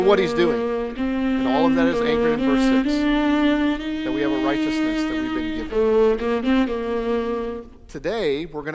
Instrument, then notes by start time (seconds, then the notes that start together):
viola
0.00 A#3
0.96 C4
1.91 A#3
2.38 C4
2.84 D4
3.79 D#4
5.71 A3
6.19 A#3
6.43 C4
6.67 A#3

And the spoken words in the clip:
what He's doing. And all of that is anchored in verse 6 that we have a righteousness that we've been given. Today, we're going